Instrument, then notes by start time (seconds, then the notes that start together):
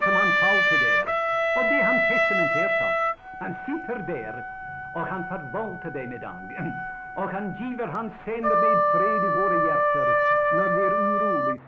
trumpet
0.00 D5
1.06 E5
3.16 F#5
8.42 D5